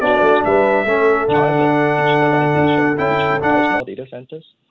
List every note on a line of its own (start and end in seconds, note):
0.00 0.20 B3
0.00 0.86 D4
0.00 0.45 F#4
0.00 0.42 D5
0.20 0.42 A3
0.44 0.85 G3
0.44 0.85 B4
0.44 1.28 E5
0.85 1.27 A3
0.85 1.27 C#4
0.85 3.80 A4
1.27 2.54 D3
1.27 2.96 D4
1.27 2.97 F#5
2.54 2.97 D4
2.97 3.41 C#4
2.97 3.39 E4
2.97 3.40 G5
3.40 3.80 D4
3.40 3.80 F#5